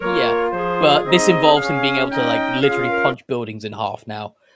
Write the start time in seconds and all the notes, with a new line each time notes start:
0.00 A#3 F4 A#4 C#5
0.51 F3 G#4 C5
1.04 C4 D#4 D#5
1.55 C#4 F5
2.09 D#4 D#5 G5
2.61 F4 G#4 F5
2.88 A#4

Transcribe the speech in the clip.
yeah, but this involves him being able to like literally punch buildings in half now.